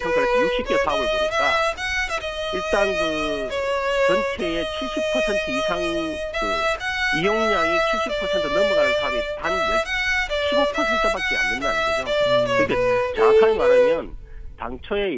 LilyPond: \new Staff \with { instrumentName = "violin" } { \time 4/4 \tempo 4 = 137 b'4. cis''8 dis''4 e''4 | fis''8. e''16 dis''2. | cis''2 dis''2~ | dis''2~ dis''8 e''4 fis''8~ |
fis''8 e''2 d''4.~ | d''4. e''4 fis''4 d''8~ | d''8 e''4 fis''4 e''4 d''8~ | d''8 cis''8 b'4 a'4 b'4 | }